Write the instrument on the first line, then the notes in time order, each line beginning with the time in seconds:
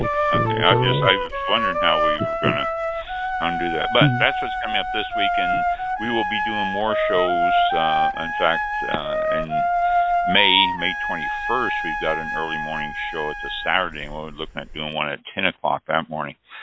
flute
0.02 D5
0.45 A4
0.84 B4
1.31 C#5
1.73 D5
2.17 E5
3.06 F#5
5.10 F5
5.76 F#5
5.95 G#5
6.86 D#5
7.27 F5
7.69 G5
8.12 G#5
9.01 D#5
9.48 F5
10.34 A#5
10.76 G#5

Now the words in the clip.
works, uh. I just. I was wondering how we were gonna how to do that, but Mhm. that's what's coming up this week, and we will be doing more shows. Uh, in fact, uh, in May, May 21st, we've got an early morning show. It's a Saturday, and we're looking at doing one at 10 o'clock that morning.